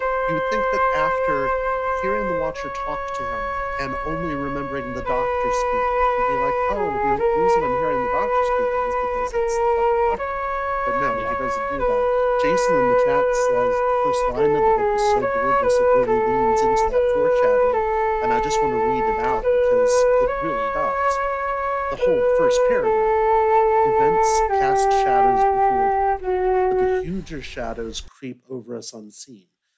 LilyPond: \new Staff \with { instrumentName = "flute" } { \time 4/4 \tempo 4 = 71 c''2. cis''4~ | cis''2 b'2 | gis'8 ais'8 b'2 ais'4 | cis''2 b'2~ |
b'4 a'8 gis'8 cis''8 b'8 a'4 | b'4 a'2 b'4 | cis''2 b'4 a'4~ | a'4 g'2 fis'4 | }